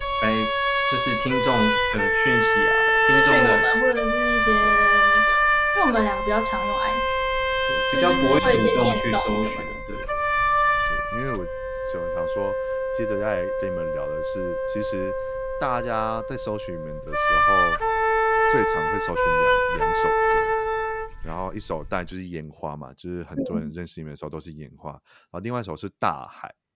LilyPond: \new Staff \with { instrumentName = "oboe" } { \time 4/4 \tempo 4 = 91 cis''2 b'4 a'4~ | a'2 d''2~ | d''4 c''2.~ | c''2.~ c''16 d''8.~ |
d''4~ d''16 c''2~ c''8.~ | c''1~ | c''2 d''4 a'4~ | a'4 b'4 a'2 | }